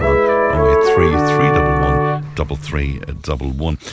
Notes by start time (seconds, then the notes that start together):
0.00 G#3 E4 B4 E5
0.28 D5
0.53 A3 A4 C#5
0.85 F#4
0.95 G4
1.09 D3 F#4 D5